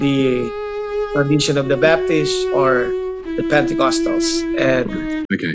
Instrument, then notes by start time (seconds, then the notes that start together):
viola
0.00 G#4
1.61 F#4
3.25 E4
4.87 D#4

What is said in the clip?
the tradition of the Baptists or the Pentecostals. And Okay.